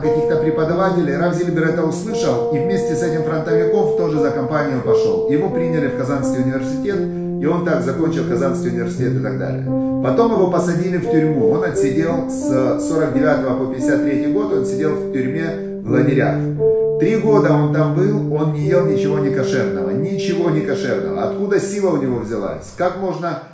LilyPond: \new Staff \with { instrumentName = "tuba" } { \time 4/4 \tempo 4 = 87 ais4 f2 ais4~ | ais4 a4 ais4 a4 | b4 c'4 f4. e8 | f4 c4 c'4 f4 |
ais8 a8 g8 c'8 d'4 c'4 | d'4 g2 d4 | a4 d2 g4~ | g1 | }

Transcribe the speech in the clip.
каких-то преподавателей, Рав Зильбер это услышал, и вместе с этим фронтовиков тоже за компанию пошел. Его приняли в Казанский университет, и он так закончил Казанский университет и так далее. Потом его посадили в тюрьму. Он отсидел с 49 по 53 год, он сидел в тюрьме в лагерях. Три года он там был, он не ел ничего не кошерного, ничего не кошерного. Откуда сила у него взялась? Как можно